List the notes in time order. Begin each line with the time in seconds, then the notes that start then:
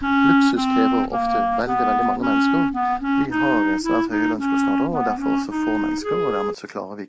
0.01 C#4
0.55 C4
1.10 A#3
1.64 B3
2.19 C#4
2.72 B3
3.00 C#4
3.28 D#4
3.82 E4
4.08 D#4
4.36 C#4
4.90 B3
5.17 C#4
5.48 D#4
6.01 G#4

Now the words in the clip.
Luksus krever ofte veldig, veldig mange mennesker. Vi har svært høye lønnskostnader, og derfor også få mennesker, og dermed så klarer vi